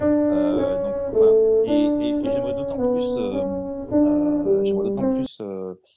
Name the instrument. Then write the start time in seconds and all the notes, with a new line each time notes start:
tuba
0.00 D4
0.57 C#4
1.13 A3
1.67 D4
2.23 C#4
2.78 B3
3.32 C#4
3.91 D4
4.44 G3
5.00 C4